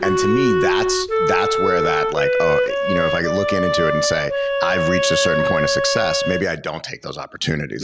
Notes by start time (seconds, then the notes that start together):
0.00 F#4
1.08 A4
2.14 B4
2.68 C#5
3.22 D5
4.29 C#5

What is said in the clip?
And to me, that's that's where that like oh you know if I look into it and say I've reached a certain point of success, maybe I don't take those opportunities.